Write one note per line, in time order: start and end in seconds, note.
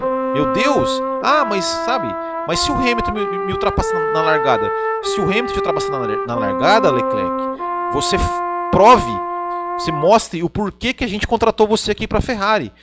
0.00 1.26 C4
1.26 2.51 E4
2.51 3.15 F4
3.15 3.78 G4
3.78 5.02 A4
5.02 6.28 G4
6.32 7.58 C4
7.58 10.11 F4